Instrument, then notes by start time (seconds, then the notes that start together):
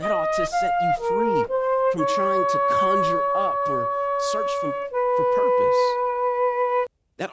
saxophone
0.00 D#5
0.50 F5
0.97 A#4
1.48 C5
1.95 C#5
4.90 B4